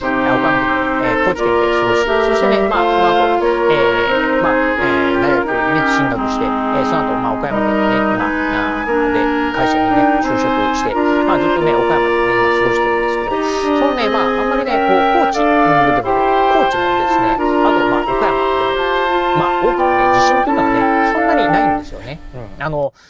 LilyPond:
<<
  \new Staff \with { instrumentName = "flute" } { \time 4/4 \tempo 4 = 88 c''2 d''4 e''4 | f''4 cis''4 c''4 ais'4~ | ais'4 gis'2 dis''4 | gis''2 g''4 gis''4 |
ais''1~ | ais''8 gis''4 g''4 f''4 g''8~ | g''8 a''4 ais''2 a''8~ | a''4 g''4 a''8 g''8 f''8 g''8 | }
  \new Staff \with { instrumentName = "oboe" } { \time 4/4 g'4. a'8 ais'2 | c''4 ais'4. gis'4 g'16 f'16 | g'4 dis'2 ais'4 | b'4 ais'2 c''4 |
ais'8 c''8 d''2~ d''8 dis''8~ | dis''4. e''4 d''4 c''8~ | c''4. ais'4 c''4.~ | c''4 d''4 a'2 | }
  \new Staff \with { instrumentName = "clarinet" } { \time 4/4 dis'2 f'4 g'4 | f'2 dis'4 f'4 | dis'8 cis'8 c'2 dis'4~ | dis'4 d'4 dis'2 |
f'2.~ f'8 g'8~ | g'8 gis'4 ais'4 a'4 g'8~ | g'8 f'8 e'8 f'4 g'4. | f'2 e'4 d'4 | }
  \new Staff \with { instrumentName = "bassoon" } { \time 4/4 c4 c'4 ais4 a8 g8 | a4 ais4 c'4 cis'4 | dis'4 gis2 g4 | gis4 ais4 dis'8 d'8 c'4 |
d'4 ais2~ ais8 dis'8 | d'8 c'4 cis'4 d'4 e'8~ | e'8 f'4 d'4 e'4 f'8~ | f'4 b4 cis'4 d'4 | }
>>